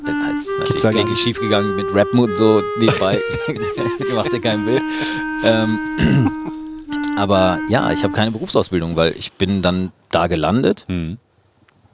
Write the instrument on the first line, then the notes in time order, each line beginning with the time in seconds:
clarinet
0.00 D4
0.44 G4
0.88 F4
1.34 G4
2.23 G#4
3.09 A#4
3.54 G#4
3.75 F4
3.98 G4
4.21 F4
4.40 D#4
6.85 D4
7.28 D#4
7.72 D4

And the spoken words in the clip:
Das ist Gibt's natürlich ja gar kläglich nicht. schiefgegangen mit Rappen und so nebenbei. du machst dir kein Bild. Ähm, aber ja, ich habe keine Berufsausbildung, weil ich bin dann da gelandet Hm.